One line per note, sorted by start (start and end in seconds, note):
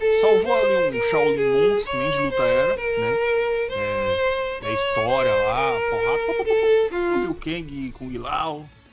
0.00 0.45 A4
0.45 0.91 C5
0.92 1.37 A#4
1.37 1.83 G#4
1.85 2.30 C#5
2.30 2.76 C5
2.76 3.68 A#4
3.68 4.61 C5
4.62 5.07 C#5
5.07 5.53 C5
5.55 6.44 A#4
6.44 6.90 A4
6.91 7.37 F4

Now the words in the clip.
Salvou ali um Shaolin Monks, que nem de luta era, né? É, é história lá, porrada. Pô, pô, pô, o Liu Kang com o Lao.